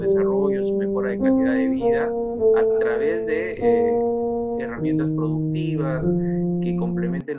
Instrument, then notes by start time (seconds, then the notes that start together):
tuba
0.00 G3
1.19 C4
1.79 A#3
2.38 A3
3.61 A#3
4.77 D#3
6.02 F3